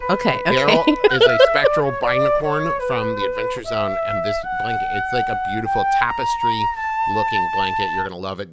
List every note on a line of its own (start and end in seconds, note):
0.00 1.19 B4
1.22 1.61 E5
1.61 1.82 D5
1.84 2.02 C#5
2.02 2.42 D5
2.43 2.79 C#5
2.79 3.59 B4
3.64 4.42 E5
4.42 5.63 F#5
5.64 6.04 G5
6.06 6.75 A#5
6.75 8.06 A5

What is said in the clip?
Okay. Garrel is a spectral binacorn from the Adventure Zone, and this blanket, it's like a beautiful tapestry looking blanket. You're going to love it.